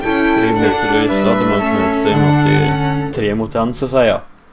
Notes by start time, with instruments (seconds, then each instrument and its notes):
0.00 double bass C#4, viola E4, flute A4, violin G5
0.54 viola D4, double bass D4, violin F#5
1.07 double bass G3, flute B4, violin E5
1.58 double bass A3, viola C#4, flute A4
2.10 double bass D3, viola D4, violin F#5
2.62 viola C#4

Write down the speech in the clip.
Rimligtvis så hade man kunnat gjort det i och med att det är tre mot en så att säga.